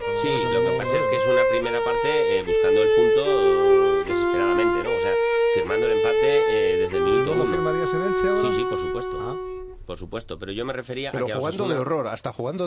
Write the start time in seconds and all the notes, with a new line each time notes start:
0.00 A#4
0.83 C5
1.62 A#4
2.46 A4
3.24 G4
4.08 F4
4.84 A#4
5.68 A4
6.92 G4
7.30 F#4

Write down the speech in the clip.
por lo Sí, menos en lo que pasa es que es una primera parte eh, buscando el punto desesperadamente, ¿no? O sea, firmando el empate eh, desde el ¿Tú minuto no lo uno. firmarías en Elche ahora? Sí, sí, por supuesto. Ah. Por supuesto, pero yo me refería Pero a que jugando Osasuna- de horror, hasta jugando